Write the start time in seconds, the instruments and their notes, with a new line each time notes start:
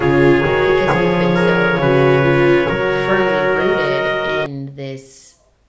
0.00 double bass C#3, viola F4, trumpet G#4, clarinet C#5
0.44 double bass D#3, viola F#4
0.92 double bass F3, viola G#4
1.34 trumpet A#4
1.77 double bass C#3, viola F#4, trumpet B4
2.21 viola F4
2.68 double bass F#3, viola F#4, trumpet A#4
3.57 clarinet D#5